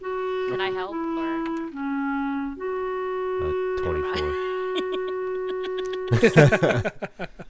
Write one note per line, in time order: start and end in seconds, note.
0.00 0.86 F#4
0.88 1.70 E4
1.70 2.56 C#4
2.56 6.85 F#4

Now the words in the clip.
Can I help or? Uh, Never mind. 24.